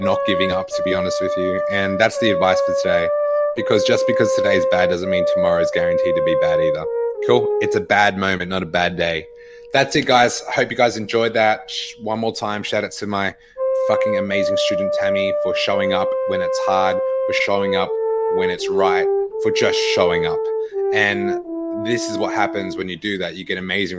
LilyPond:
\new Staff \with { instrumentName = "horn" } { \time 4/4 \tempo 4 = 84 cis''4 d''2 cis''4 | d''4 c''2 d''4 | c''4. ais'8 gis'4 ais'4~ | ais'1~ |
ais'2. c''4 | d''2 c''2~ | c''8 b'8 a'4 g'4 a'4~ | a'4 g'8 f'8 e'2 | }